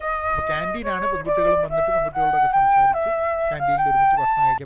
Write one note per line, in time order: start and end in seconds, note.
0.00 0.80 D#5
0.82 1.24 C#5
1.25 1.67 D5
1.69 2.11 E5
2.12 2.52 F#5
2.52 2.93 G5
2.93 3.56 E5
3.58 3.77 F5
3.77 4.17 G5
4.17 4.58 A5